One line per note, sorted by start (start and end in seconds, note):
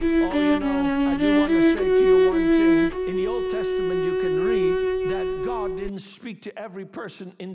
0.01 0.30 E4
0.32 0.60 D4
0.60 1.19 C#4
1.19 1.47 D4
1.47 1.76 E4
1.77 2.32 F#4
2.32 2.90 E4
2.91 5.85 F#4